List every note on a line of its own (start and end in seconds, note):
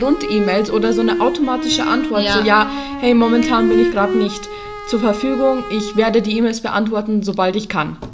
0.02 0.69 G#4
0.69 1.41 F4
1.42 2.13 D#4
2.13 3.20 C#4
3.21 3.56 D#4
3.56 3.92 F4
3.94 4.27 F#4
4.27 6.41 G#4